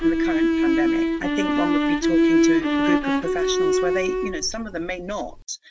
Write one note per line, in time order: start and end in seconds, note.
0.00 1.20 E4
1.21 2.01 D4
2.01 2.61 E4
2.63 3.02 D4
3.02 3.22 C#4
3.22 4.42 F#4